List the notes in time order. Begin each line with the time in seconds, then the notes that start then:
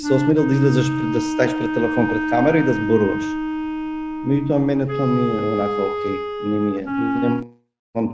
0.00 D4
0.33 D#4
4.86 G#4
6.82 C#4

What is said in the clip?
се осмелил да излезеш пред да ставиш пред телефон пред камера и да зборуваш. Меѓутоа мене тоа ми е онака окей, не ми е, немам